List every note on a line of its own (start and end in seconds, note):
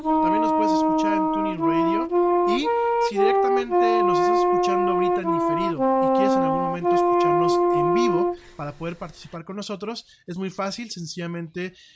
0.00 1.56 D#4
1.56 2.07 E4
2.07 2.59 F4
2.62 3.11 A#4
3.11 3.63 G4
3.66 5.20 F4
5.20 5.72 E4
5.73 6.77 C4
6.79 8.35 F4